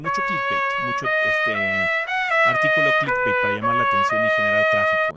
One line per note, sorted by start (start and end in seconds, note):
0.04 1.03 C#5
1.03 1.54 D#5
1.54 2.05 E5
2.07 2.30 F#5
2.30 2.54 E5
2.54 3.05 D#5
3.06 3.58 B4
3.62 4.09 C#5
4.09 5.11 D#5